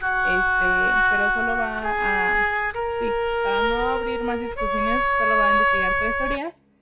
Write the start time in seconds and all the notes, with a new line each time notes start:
0.00 F#4
1.83 G#4
2.74 A#4
4.56 C#5